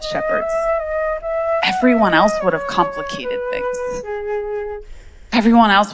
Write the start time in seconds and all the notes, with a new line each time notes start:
0.00 D#5
0.40 E5
0.79 D#5
1.21 E5
1.61 F#5
1.81 E5
2.00 D#5
2.40 C#5
3.22 B4
4.03 G#4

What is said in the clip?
shepherds. Everyone else would have complicated things. Everyone else